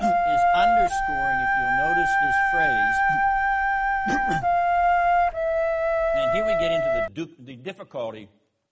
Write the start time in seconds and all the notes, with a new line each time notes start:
0.00 F5
0.89 G5
4.42 F5
5.32 E5